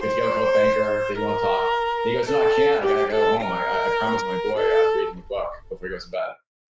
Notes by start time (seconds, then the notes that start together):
0.00 C5
1.14 A#4
2.25 A4
2.82 G4
3.11 A4
3.41 A#4
4.56 A4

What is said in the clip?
We have to get with a banker. They want to talk." And he goes, "No, I can't. I gotta go home. I, I promised my boy I'd read him a book before he goes to bed."